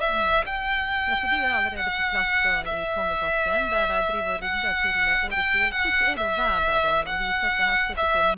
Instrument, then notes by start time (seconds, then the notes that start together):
violin
0.00 E5
0.46 G5
1.75 F#5
2.65 E5
4.41 F#5
5.30 G5
5.71 F#5
6.16 E5
7.06 F#5
7.97 E5